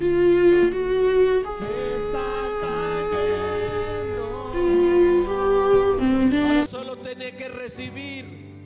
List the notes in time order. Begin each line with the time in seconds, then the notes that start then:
0.00 F4
0.71 F#4
1.44 G#4
4.53 F4
5.26 G4
5.98 C4
6.31 D4